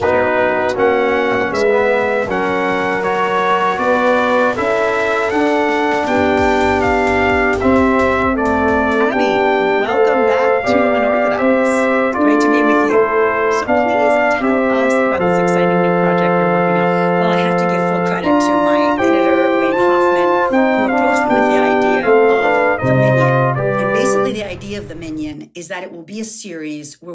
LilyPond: <<
  \new Staff \with { instrumentName = "trumpet" } { \time 4/4 \tempo 4 = 79 b'4 fis''4 e''4 fis''4 | cis''4 d''4 e''4 fis''4 | g''4 f''4 e''4 d''4 | g''4 f''2 e''4 |
d''4 c''4 f''4 e''4 | f''1 | ais''4 g''4 a''4 g''8 f''8 | g''4 f''4 dis''4 d''4 | }
  \new Staff \with { instrumentName = "horn" } { \time 4/4 fis'2 b'4 ais'4~ | ais'4 b'4 a'2 | g'2. a'4 | g'4 c''4 d''4 c''4 |
a'2 d''4 c''4~ | c''1 | d''4 c''2. | g'4 a'8 b'8 c''4 b'4 | }
  \new Staff \with { instrumentName = "trombone" } { \time 4/4 dis'4 cis'4~ cis'16 b8. cis'4 | fis'2 e'4 d'4~ | d'2 c'4 a4 | d'4 a'4 g'2 |
f'4 e'4 d'4 g'4 | a'1 | f'4 g'4 f'4 dis'8 d'8~ | d'4 c'8 d'8 dis'8 f'8 g'4 | }
  \new Staff \with { instrumentName = "tuba" } { \time 4/4 b4 ais4 gis4 fis4~ | fis4 b4 cis'4 d'4 | b2 c'2 | b4 a4 b4 c'4 |
d'4 a4 b4 c'4 | f1 | d'4 e'4 f'4 c'4 | b4 a4 c4 g4 | }
>>